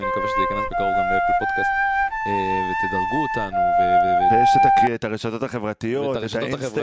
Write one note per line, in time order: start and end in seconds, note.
0.00 0.70 C5
0.71 1.40 F5
1.40 2.09 G5
2.10 3.49 A5
3.51 4.19 F5
4.19 4.87 G5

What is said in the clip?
אני מקווה שזה ייכנס בקרוב גם לאפל פודקאסט אה, ותדרגו אותנו ו- ו- ו- ויש את, הקרי- את הרשתות החברתיות, ואת את הרשתות האינסטגרם